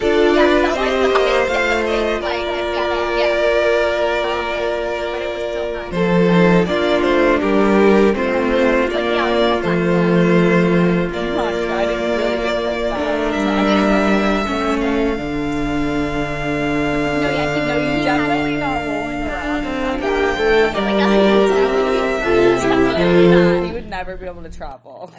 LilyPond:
<<
  \new Staff \with { instrumentName = "violin" } { \time 4/4 \tempo 4 = 81 d''4 dis''4 f''8 dis''8 d''4~ | d''1 | c''4 d''8 c''8 ais'4 c''4 | d''4 c''2 d''4~ |
d''2 e''2 | f''1~ | f''2. g''4 | d''4 e''2 c''4 | }
  \new Staff \with { instrumentName = "violin" } { \time 4/4 a'8 b'8 c''2 ais'4~ | ais'1 | a'4 f'4 g'4 f'4~ | f'1~ |
f'4. ais'2 a'8~ | a'1~ | a'2. g'8 a'8 | ais'2 a'8 g'8 a'4 | }
  \new Staff \with { instrumentName = "viola" } { \time 4/4 f'4 g'4 f'2~ | f'1~ | f'8 dis'8 d'2 c'4 | ais4 a2 ais4~ |
ais4. d'2 cis'8~ | cis'8 d'2.~ d'8~ | d'1 | g'2 f'8 e'8 f'4 | }
  \new Staff \with { instrumentName = "cello" } { \time 4/4 d'4 c'8 ais8 a4 ais4~ | ais1 | f4 ais8 a8 g4 a4 | ais4 f2 ais4~ |
ais4. a8 g4. a8~ | a8 d2.~ d8~ | d2 d'8 c'8 ais8 a8 | g4 c'4 c4 f4 | }
>>